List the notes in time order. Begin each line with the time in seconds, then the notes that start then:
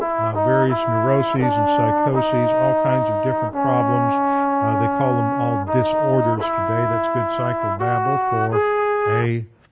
0.00 E4
0.34 D#4
0.68 E4
1.40 D4
2.14 D#4
3.52 C#4
5.67 D#4
6.40 E4
7.79 F#4
8.52 G#4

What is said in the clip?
uh, various neuroses and psychoses, all kinds of different problems. Uh, they call them all disorders today. That's good psychobabble for a